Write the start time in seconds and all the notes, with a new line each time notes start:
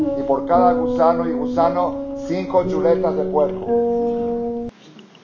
0.00 C#4
0.54 B3
1.57 C#4
2.63 F#3
3.65 A#3